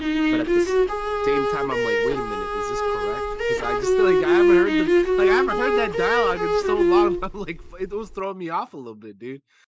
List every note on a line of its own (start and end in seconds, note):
0.00 0.42 D#4
0.46 0.65 F4
0.65 0.87 F#4
0.88 1.71 G#4
1.71 2.13 A#4
2.14 3.39 G#4
3.39 3.60 A#4
3.63 3.82 G#4
3.82 4.24 F#4
4.24 4.66 F4
4.66 4.86 D#4
4.86 5.04 F4
5.04 5.46 F#4
5.49 5.91 G#4
5.93 6.35 A#4
6.36 6.65 G#4
6.65 6.76 F#4
6.76 7.18 F4